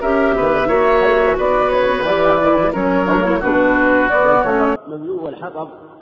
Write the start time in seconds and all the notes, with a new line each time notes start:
0.00 C#4 G4 A#4 E5
0.34 B3 B4
0.68 A#3 F#4 C#5
1.37 B3 B4 D5
1.69 C#5
2.04 E3 G4 D5
2.40 E4
2.72 F#3 C#4 A#4 C#5
3.05 D4
3.23 E4
3.39 B2 D4 F#4 B4
4.09 B3 D5
4.43 A3 C#4 C#5